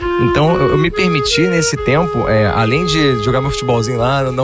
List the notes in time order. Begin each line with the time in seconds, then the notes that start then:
0.00 F4
0.43 F#4
0.90 G#4
1.30 A#4
1.74 G#4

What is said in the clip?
Então eu, eu me permiti nesse tempo, é, além de jogar meu futebolzinho lá, na